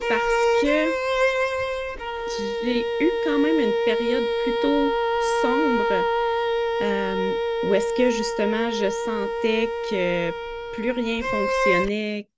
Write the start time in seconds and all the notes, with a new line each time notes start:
0.01 A#4
0.65 C5
1.99 A#4
11.21 C5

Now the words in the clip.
parce que j'ai eu quand même une période plutôt sombre euh, où est-ce que justement je sentais que plus rien fonctionnait,